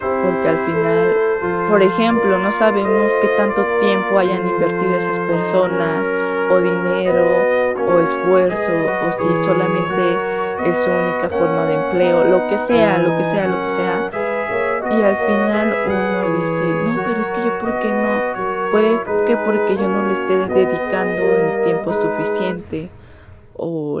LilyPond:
<<
  \new Staff \with { instrumentName = "trumpet" } { \time 4/4 \tempo 4 = 85 c''2. d''4 | dis''4 d''4 c''2 | ais'2 dis''4 cis''4 | dis''4 cis''2 dis''4 |
fis''2 gis''4 fis''4 | e''4 dis''4 e''8 fis''8 cis''4~ | cis''4 dis''4 cis''4 b'4 | cis''4 dis''2 b'4 | }
  \new Staff \with { instrumentName = "horn" } { \time 4/4 g'4 a'2 ais'4 | c''4 ais'4 a'2 | ais'2 fis'2 | b'2 ais'4 b'4 |
cis''4 b'2 ais'4 | b'8 cis''8 dis''8 cis''8 b'2 | ais'4 b'4 ais'4 gis'4 | fis'4. gis'8 ais'4 gis'4 | }
  \new Staff \with { instrumentName = "trombone" } { \time 4/4 e'2 f'2~ | f'2.~ f'8 dis'8 | cis'2 b4 cis'4 | gis'8 fis'8 gis'4 fis'2 |
cis'4 dis'4 e'8 dis'8 cis'4 | gis'4 fis'4 gis'2 | fis'2~ fis'8 e'8 dis'4 | cis'4 b4 ais4 dis'4 | }
  \new Staff \with { instrumentName = "tuba" } { \time 4/4 c'4 a4 f4 ais4 | a4 ais4 f2 | fis2 b4 ais4 | gis8 fis8 e4 fis4 b4 |
ais4 b4 e4 fis4 | gis8 ais8 b8 ais8 gis8 fis8 e4 | fis4 b4 fis4 gis4 | ais4 b4 g4 gis4 | }
>>